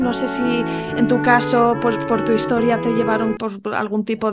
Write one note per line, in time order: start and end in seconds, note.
0.00 0.41 F#3
0.00 1.26 A3
0.00 0.84 C#4
0.00 1.26 F#4
0.41 0.83 E3
0.84 1.70 D3
0.84 1.69 D4
1.26 1.68 B3
1.26 1.69 G#4
1.68 2.11 C#3
1.68 2.52 C#4
1.68 2.10 E4
1.68 2.55 A4
2.10 2.53 D#3
2.10 2.52 F#4
2.52 2.95 E3
2.52 3.37 B3
2.52 3.37 E4
2.52 3.37 G#4
2.95 3.37 C#3